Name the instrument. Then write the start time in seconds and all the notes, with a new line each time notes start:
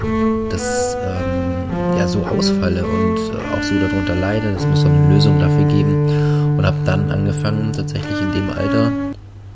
double bass
0.02 A3
0.58 B3
1.14 C4
1.70 F3
2.30 G3
2.82 A3
3.42 D4
4.59 D3
8.02 D4
8.56 C#4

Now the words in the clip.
das ähm, ja so ausfalle und äh, auch so darunter leide. Das muss doch eine Lösung dafür geben und habe dann angefangen tatsächlich in dem Alter